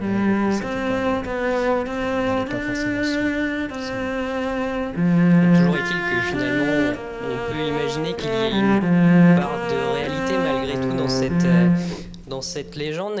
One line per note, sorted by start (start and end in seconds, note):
0.00 0.62 G3
0.62 1.24 C4
1.25 1.86 B3
1.86 2.46 C4
2.46 3.69 D4
3.69 4.93 C4
4.95 5.72 F3
5.72 6.33 F4
6.33 6.94 D4
6.94 8.18 A#3
8.21 8.51 A3
8.51 8.81 G3
8.81 9.42 F3
9.42 10.04 A#3
10.05 10.67 C4
10.67 11.28 C3
11.28 11.90 F3